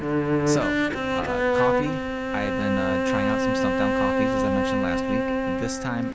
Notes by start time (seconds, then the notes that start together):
0.00 D3
0.61 D4
0.94 C4
1.25 B3
1.84 C4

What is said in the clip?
So, uh, coffee. I've been uh, trying out some Stumptown coffees, as I mentioned last week. This time